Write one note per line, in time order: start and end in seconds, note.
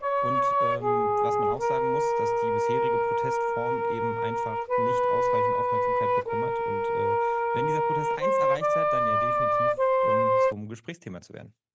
0.00 0.78 C#5
0.78 1.56 G#4
1.58 4.68 A#4
4.68 6.24 B4
6.24 8.19 A#4
8.19 8.57 C5
8.59 9.76 D5
9.77 10.52 C5